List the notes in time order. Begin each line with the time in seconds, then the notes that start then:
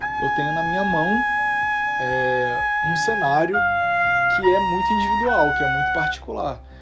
0.00 G#5
3.53 F5
4.42 A#5
5.27 F#5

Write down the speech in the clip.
Eu tenho na minha mão é, um cenário que é muito individual, que é muito particular.